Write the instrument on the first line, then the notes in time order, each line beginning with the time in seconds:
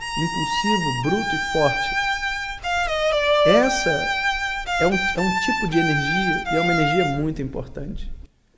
violin
0.00 A#5
1.03 G5
2.63 F5
2.87 D#5
3.11 D5
3.62 G5
4.66 F5
4.91 G5
5.17 A5
5.71 G5
6.45 F5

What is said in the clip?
impulsivo, bruto e forte. Essa é um, é um tipo de energia e é uma energia muito importante.